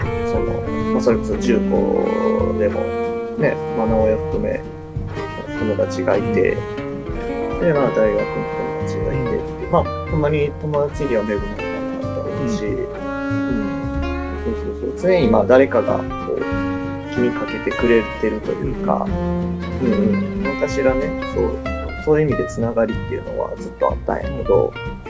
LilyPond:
\new Staff \with { instrumentName = "double bass" } { \time 4/4 \tempo 4 = 88 ais4 a4 g4 a4 | ais4 dis2~ dis8 dis'8 | d'8 c'8 ais8 gis4 ais4 dis8~ | dis1 |
dis'4 c'4 gis4 cis'4~ | cis'4 gis4 ais4 c'4 | cis'4 d'4 dis'4 gis8 g8 | f4 g4 c'2 | }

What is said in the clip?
その、まあそれこそ中高でも、ね、まあ直親含め、その友達がいて、で、まあ大学も友達がいてって、まあ、ほんまに友達には恵まれたなと思うし、うん、そうそうそう、常にまあ誰かがこう、気にかけてくれてるというか、うんうん、何かしらね、そう、そういう意味でつながりっていうのはずっとあったんやけど、